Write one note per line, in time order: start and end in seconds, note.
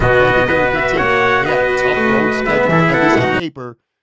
0.00 0.46 B2
0.00 0.48 B3
0.00 0.47 F#4
0.00 0.71 D#5
0.46 0.95 B3
0.46 2.46 F#4
0.46 0.95 B4
0.74 0.97 E5
0.96 1.45 A#3
0.96 1.45 C#5
0.96 1.45 F#5
1.45 1.94 B3
1.45 2.69 B4
1.45 2.42 D#5
1.95 2.44 A3
2.44 2.67 G#3
2.44 2.70 B3
2.44 2.92 E5
2.67 2.89 E3
2.67 3.19 E4
2.67 2.81 A4
2.81 2.92 G#4
2.89 3.13 B3
2.89 3.17 A4
2.89 3.40 F#5
3.16 3.40 B2
3.16 3.40 D#4
3.16 3.40 F#4